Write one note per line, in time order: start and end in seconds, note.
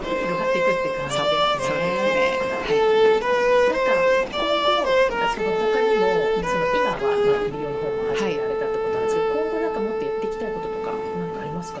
0.03 1.09 C5
1.09 1.58 D5
1.58 2.65 C5
2.67 3.21 A4
3.21 3.72 B4
3.72 4.26 C5
4.32 4.84 D5
4.84 5.09 C5
5.09 5.35 A#4
5.38 6.42 A4
6.42 6.95 B4
6.98 7.50 G#4
7.50 11.77 A4